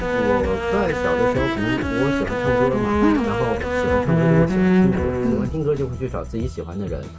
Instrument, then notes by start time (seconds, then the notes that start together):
cello
0.00 B3
0.44 A#3
0.91 B3
1.36 E4
1.58 D#4
1.81 C#4
2.28 B3
2.71 G#3
3.15 A#3
3.63 B3
4.07 E3
4.48 F#3
4.96 B2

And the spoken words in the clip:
我在小的时候，可能我喜欢唱歌嘛，嗯，然后喜欢唱歌就会喜欢听歌，喜欢听歌就会去找自己喜欢的人。